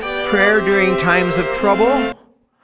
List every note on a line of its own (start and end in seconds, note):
0.00 0.51 B3
0.00 1.58 G4
0.00 0.54 D5
0.00 0.27 G5
0.28 0.51 F5
0.51 1.04 C4
0.51 2.12 C5
0.51 1.58 E5
1.08 1.60 A#3
1.58 2.12 A3
1.58 2.11 C4
1.58 2.12 F5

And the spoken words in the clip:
prayer during times of trouble,